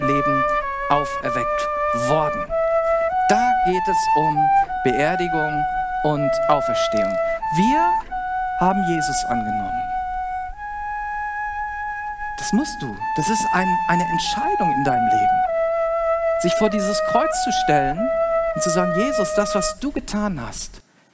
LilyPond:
\new Staff \with { instrumentName = "flute" } { \time 4/4 \tempo 4 = 97 d''4 cis''4 d''2 | e''4 fis''4 a''4 g''8 fis''8~ | fis''2 e''2 | a''4 fis''2.~ |
fis''4 gis''2.~ | gis''4 a''2 gis''4 | fis''4 e''2 dis''4 | fis''4 e''4 dis''2 | }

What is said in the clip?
Leben auferweckt worden. Da geht es um Beerdigung und Auferstehung. Wir haben Jesus angenommen. Das musst du. Das ist ein, eine Entscheidung in deinem Leben. Sich vor dieses Kreuz zu stellen und zu sagen, Jesus, das, was du getan hast,